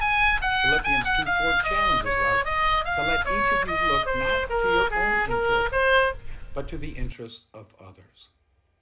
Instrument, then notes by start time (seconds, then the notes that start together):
oboe
0.00 G#5
0.41 F#5
0.83 G#5
1.04 F#5
1.25 F5
1.63 D#5
2.04 C#5
2.44 D#5
2.85 F5
3.25 C#5
3.67 D#5
4.06 C5
4.49 A#4
4.90 G#4
5.28 A#4
5.72 C5